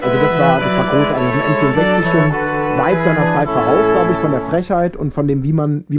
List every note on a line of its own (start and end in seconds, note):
0.00 0.30 G#3
0.00 0.57 B3
0.00 1.15 B4
0.00 0.58 E5
0.30 0.59 E3
0.59 0.87 F#3
0.59 1.73 E4
0.59 1.16 D5
0.87 1.15 G#3
1.15 1.44 A3
1.15 2.86 A4
1.15 1.73 C#5
1.44 1.73 G#3
1.73 2.03 F#3
1.73 2.01 D4
1.73 2.02 D5
2.01 2.29 E3
2.01 2.30 E4
2.01 2.31 C#5
2.29 2.86 D3
2.29 2.88 F#4
2.29 3.44 B4
2.89 3.46 E3
2.89 3.17 E4
2.89 3.44 G#4
3.17 3.45 D4
3.44 4.60 A2
3.44 4.59 C#4
3.44 4.58 E4
3.44 4.59 A4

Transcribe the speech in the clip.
Also das war, das war großartig. Auf dem N64 schon weit seiner Zeit voraus, glaube ich, von der Frechheit und von dem, wie man, wie